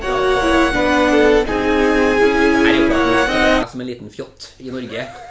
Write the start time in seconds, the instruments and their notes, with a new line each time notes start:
0.00 cello A#3, viola F#4, violin C#5 F#5
0.41 viola E4
0.72 cello B3, viola D4, violin B4
1.11 violin A4
1.45 cello C4, viola D#4, violin G#4 G#5
2.19 cello C#4, viola E4
2.90 cello A#3, violin C#5 F#5
3.26 cello C4, viola D#4, violin D#5